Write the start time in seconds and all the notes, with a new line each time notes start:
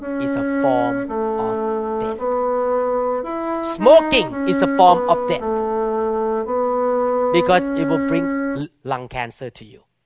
0.00 C#4
1.08 A3
2.18 B3
3.23 E4
3.79 D#4
4.31 C#4
4.84 B3
5.40 A3
6.45 B3
7.51 C#4